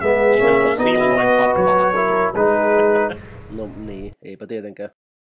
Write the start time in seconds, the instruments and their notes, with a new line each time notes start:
0.00 tuba G#3, trombone B3, horn G#4, trumpet E5
0.38 tuba A#3, trombone C#4
0.76 tuba B3, trombone D#4, horn F#4, trumpet D#5
0.99 trombone E4
1.17 trombone F#4, horn B4
1.56 tuba F#3, trumpet C#5
1.94 trombone E4, horn A#4
2.33 tuba G#3, trombone D#4, horn G#4, trumpet B4